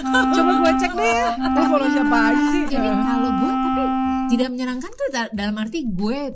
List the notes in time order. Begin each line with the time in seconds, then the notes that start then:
0.00 C4
0.91 A#3
1.36 C4
1.80 D4
2.70 C4